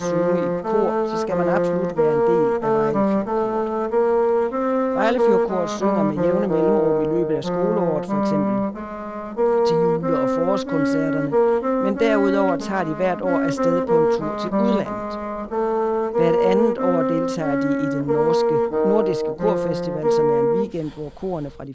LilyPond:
\new Staff \with { instrumentName = "bassoon" } { \time 4/4 \tempo 4 = 93 f4 a4 f4 ais4 | a8 g8 a4 ais4 c'4 | ais8 gis8 g8 f8 dis4. f8~ | f8 g4 gis4 ais4 c'8~ |
c'8 cis'4 ais8 c'8 cis'4 gis8~ | gis8 cis'8 c'8 ais8 gis8 g8 gis4 | a4 ais4 c'4 cis'4 | ais4 dis4 f4 ais4 | }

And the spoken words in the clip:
synge i kor, så skal man absolut være en del af Vejlefjordkoret. Vejlefjordkoret synger med jævne mellemrum i løbet af skoleåret, for eksempel til jule- og forårskoncerterne, men derudover tager de hvert år afsted på en tur til udlandet. Hvert andet år deltager de i den norske nordiske korfestival, som er en weekend, hvor korene fra de